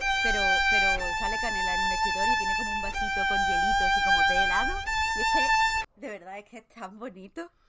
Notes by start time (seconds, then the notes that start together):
0.00 G5
0.99 A5
2.93 G5
4.86 A5